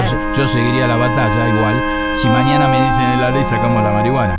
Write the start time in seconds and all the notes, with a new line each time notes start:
0.00 G#3 D#4 C5 G#5
2.20 C4 G5
3.26 F3 G#3 G#5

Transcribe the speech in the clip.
Claro. se- yo seguiría la batalla igual si mañana me dicen en la ley sacamos la marihuana,